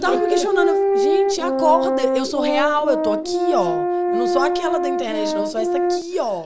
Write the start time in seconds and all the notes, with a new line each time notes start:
0.00 F4
0.44 G4
1.38 C4
2.32 D4
2.79 D#4
3.23 F4
5.08 D#4
5.56 F4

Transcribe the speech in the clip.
Tava me questionando. Eu, Gente, acorda. Eu sou real, eu tô aqui, ó. Eu não sou aquela da internet, não. Eu sou essa aqui, ó.